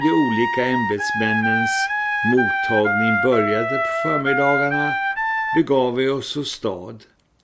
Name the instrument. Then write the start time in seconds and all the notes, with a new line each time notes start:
trumpet
0.00 A#5
0.97 G#5
1.43 G5
1.88 G#5
2.36 G5
2.84 F5
3.31 E5
4.24 F5
4.70 G5
5.15 A5